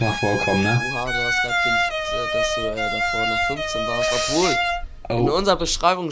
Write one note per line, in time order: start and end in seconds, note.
0.00 1.05 G#5
1.06 1.48 F#5
1.48 1.89 F5
1.89 2.73 D#5
2.76 3.56 F5
3.56 4.40 D#5
4.42 4.83 F5